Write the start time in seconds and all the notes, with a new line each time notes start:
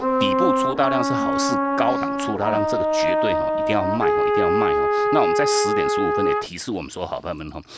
0.00 C4
0.75 C#4
2.43 D#4
4.00 G#4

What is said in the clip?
底部出大量是好事，高档出大量这个绝对哈一定要卖哈，一定要卖哈。那我们在十点十五分也提示我们说，好朋友们哈，